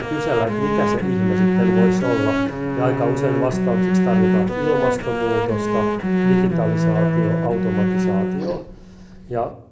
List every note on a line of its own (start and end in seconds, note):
0.00 0.47 A#3
0.47 0.97 G#3
1.01 2.00 F#3
2.00 2.50 C#4
2.50 3.50 C#3
3.52 4.48 F#3
4.48 4.98 B3
5.02 5.49 A#3
5.49 5.99 G#3
6.02 6.50 F#3
6.50 7.50 E3
7.50 8.50 F#3